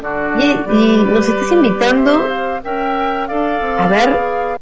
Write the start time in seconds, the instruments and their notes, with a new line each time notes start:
0.00 bassoon D3, clarinet D4, oboe F#4, flute D5
0.64 bassoon G3, clarinet G4, oboe B4
1.95 bassoon C4, oboe C5, flute E5
2.28 flute F5
2.63 bassoon C#4, clarinet A#4, oboe E5, flute G5
3.27 bassoon D4, clarinet A4, oboe D5, flute F5
3.60 bassoon C4
3.92 bassoon B3, clarinet G#4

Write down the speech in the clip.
y, nos estás invitando a ver